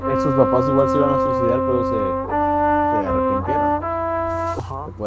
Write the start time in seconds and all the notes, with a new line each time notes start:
0.00 C4
2.30 D4
3.04 C4
3.46 D4
3.81 E4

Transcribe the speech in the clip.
sus papás igual se iban a suicidar, pero se, se arrepintieron. Ajá.